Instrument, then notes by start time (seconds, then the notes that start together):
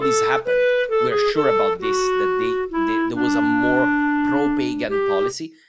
clarinet
0.00 A4
0.45 B4
0.89 A4
1.09 G#4
1.33 A4
1.79 F#4
2.69 E4
3.12 D4
4.87 G4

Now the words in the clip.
this happened we're sure about this that they, they there was a more pro-pagan policy.